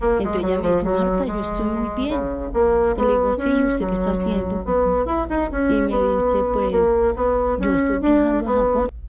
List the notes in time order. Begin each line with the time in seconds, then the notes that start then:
0.00 A#3
0.24 G#3
0.41 F#3
0.61 F3
0.84 F#3
1.27 G#3
2.08 C#3
2.53 A#3
2.96 B3
3.37 C#4
3.80 F#3
4.64 B3
5.05 E4
5.29 D#4
5.51 C#4
5.90 B3
6.71 A#3
7.16 B3
7.59 C#4
8.01 D4
8.46 B3